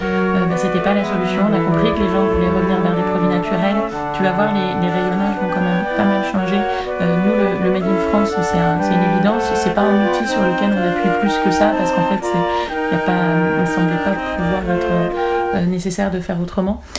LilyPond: <<
  \new Staff \with { instrumentName = "flute" } { \time 4/4 \tempo 4 = 123 cis''4 d''4 e''4. d''8 | cis''2 d''4 e''4 | fis''2.~ fis''16 g''8.~ | g''4 fis''4 d''2 |
e''4 fis''4 g''4 fis''4 | g''2 f''4 g''4 | a''4 ais''4 g''2~ | g''2 f''8 dis''8 g''4 | }
  \new Staff \with { instrumentName = "clarinet" } { \time 4/4 ais'4 b'2 a'8 gis'8 | a'1~ | a'2. b'8 cis''8 | d''4 cis''4 b'2 |
a'2 b'4 c''4 | d''4 c''4. ais'4. | c''4 d''4 ais'2~ | ais'4 dis''8 d''8 c''4 ais'4 | }
  \new Staff \with { instrumentName = "saxophone" } { \time 4/4 fis'2 b4 e'4~ | e'2 d'4. cis'8 | d'1 | e'4 fis'2 g'8 fis'8 |
e'4 d'2 a'4 | g'8 f'8 dis'4 f'4 dis'4~ | dis'4 f'4 dis'2~ | dis'2 f'2 | }
  \new Staff \with { instrumentName = "cello" } { \time 4/4 fis4 b8 a8 gis8 fis8 e4 | a4 g4 fis8 d8 a4 | d2 d'8 cis'8 b4~ | b4 ais4 b2 |
cis'4 d'4 g4 a4 | b4 c'4 d'4 dis'4 | c'4 ais4 dis'4 dis4 | dis'8 d'8 c'8 ais8 a4 ais4 | }
>>